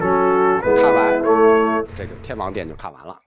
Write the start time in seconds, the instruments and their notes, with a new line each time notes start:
0.00 tuba F#3, trombone C#4, horn F#4, trumpet A4
0.61 tuba G#3, trombone B3, horn E4, trumpet B4
1.23 tuba A3, trombone A3, trumpet C#5